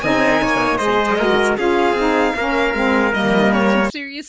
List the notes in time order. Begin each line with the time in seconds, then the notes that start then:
0.00 C4 D#4 D#5 G#5
0.41 A#3 C#5
0.77 G#3 G#4 C5 D#5
1.18 F#4 A#4
1.57 C#4 F4 G#4 F5
1.92 C4 D#4
2.35 A#3 C#4 A#4
2.74 G#3 C4
3.12 G3 A#3 D#5
3.51 C#5